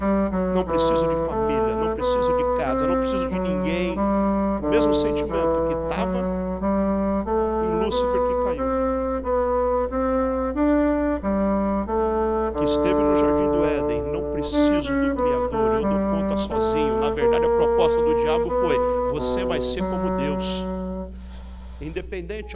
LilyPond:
\new Staff \with { instrumentName = "bassoon" } { \time 4/4 \tempo 4 = 91 g8 fis8 e4 a4 b4 | c'4 fis4 g4 d4 | e4 fis4 g4 a4 | b4 c'4 b4 c'4 |
d'4 g4 a4 d4~ | d2 d'8 cis'8 b8 a8 | g4 a4 ais2 | b4 b,4 fis2 | }